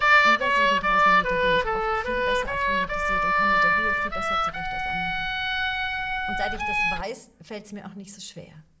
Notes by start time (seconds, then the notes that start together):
0.00 D5
0.40 C#5
0.83 D5
1.24 B4
1.64 A4
2.04 B4
2.46 C#5
2.88 D5
4.10 E5
4.53 F#5
6.59 G#5